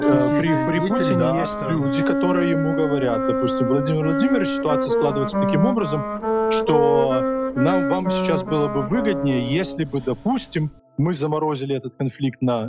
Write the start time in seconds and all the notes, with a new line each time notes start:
0.00 D4
0.44 D#4
0.88 C4
1.36 G#3
1.78 C#4
3.09 C4
3.99 C#4
4.67 C4
4.87 A#3
5.08 G#3
5.32 G3
5.75 G#3
6.21 A3
6.65 A#3
7.08 C4
7.54 C#4
8.03 F#3
8.44 G#3
8.91 C#3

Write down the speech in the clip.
э, то есть при, есть- при есть Путине есть редактор. люди, которые ему говорят, допустим, Владимир Владимирович, ситуация складывается таким образом, что нам вам сейчас было бы выгоднее, если бы, допустим, мы заморозили этот конфликт на